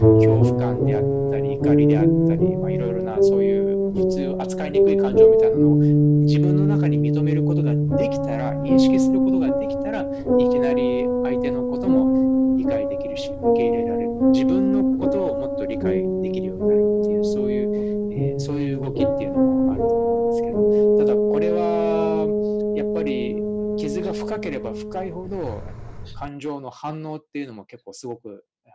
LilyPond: \new Staff \with { instrumentName = "tuba" } { \time 4/4 \tempo 4 = 76 a,8 b,8 cis4 d8 e8 fis4 | g4 fis4 g8 a8 d4~ | d2 cis'4 c'4 | cis'4 b2 c'4 |
cis'4 ais4 c'4 cis'4 | fis4 gis2 cis4 | cis'8 c'8 ais4 gis2~ | gis1 | }